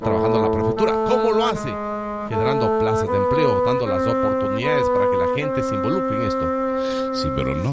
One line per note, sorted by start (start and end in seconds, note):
0.00 0.76 A2
0.76 1.52 A3
1.53 2.30 G#3
2.30 3.06 A3
3.06 3.83 B3
3.84 4.61 C4
4.61 5.38 B3
5.40 7.67 C4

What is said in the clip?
trabajando la Prefectura. ¿Cómo lo hace? Generando plazas de empleo, dando las oportunidades para que la gente se involucre en esto. Sí, pero no